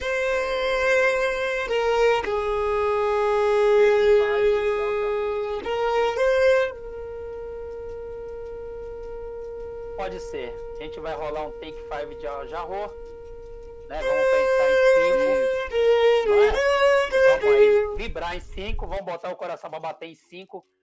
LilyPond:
\new Staff \with { instrumentName = "violin" } { \time 4/4 \tempo 4 = 107 c''2. ais'4 | gis'1~ | gis'2 ais'4 c''4 | ais'1~ |
ais'1~ | ais'1~ | ais'4 c''2. | ais'4 gis'8 cis''4 c''8 gis'4 | }